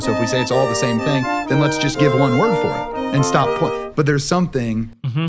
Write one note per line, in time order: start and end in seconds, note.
0.00 0.50 C4
0.00 0.49 D#4
0.00 0.49 D#5
0.00 0.50 A5
0.49 0.97 A#3
0.49 1.22 G4
0.49 0.97 D5
0.49 0.98 A#5
0.97 1.22 C4
0.97 1.21 D#5
0.97 1.47 A5
1.21 1.44 D4
1.21 1.44 F4
1.21 1.46 F5
1.44 1.92 D#4
1.44 1.93 D#4
1.44 1.94 A#4
1.44 1.93 G5
1.93 2.43 A3
1.93 2.40 C4
1.93 2.42 C5
1.93 2.91 F5
2.40 2.94 A#3
2.40 2.89 D4
2.40 3.14 A#4
2.92 3.41 C4
2.92 3.16 D#4
2.92 3.93 D#5
3.14 3.40 F4
3.14 3.39 A4
3.40 3.90 A#3
3.40 3.92 G4
3.40 3.88 A#4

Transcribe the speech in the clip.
So if we say it's all the same thing, then let's just give one word for it and stop point. But there's something mm-hmm.